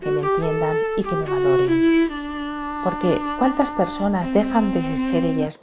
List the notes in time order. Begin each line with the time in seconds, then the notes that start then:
0.02 F#4
0.22 G4
0.41 A4
1.05 G4
1.26 F#4
1.68 E4
2.08 D4
4.21 C4